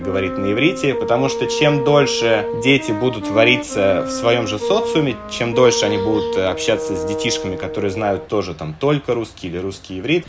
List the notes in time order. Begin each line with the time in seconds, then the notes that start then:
0.00 C4
0.91 A#3
2.76 D#4
3.19 D4
3.68 C4
4.59 A#3
5.06 G#3
5.50 A#3
6.42 D#3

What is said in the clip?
говорит на иврите, потому что чем дольше дети будут вариться в своем же социуме, чем дольше они будут общаться с детишками, которые знают тоже там только русский или русский иврит,